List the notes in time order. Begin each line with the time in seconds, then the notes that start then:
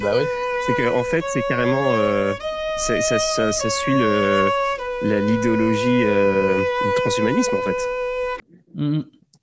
0.00 B4
1.19 C#5
2.39 D#5
3.59 C#5
4.78 B4